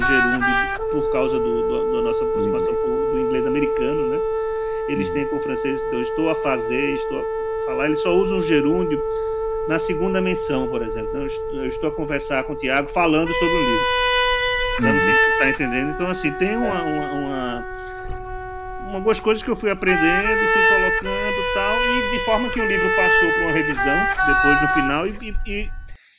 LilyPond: \new Staff \with { instrumentName = "oboe" } { \time 4/4 \tempo 4 = 77 fis'8 g'8 a'2.~ | a'1~ | a'1~ | a'1~ |
a'4 b'2 a'4 | fis'1~ | fis'4. g'8 a'4 b'4~ | b'4 a'4. g'8 fis'4 | }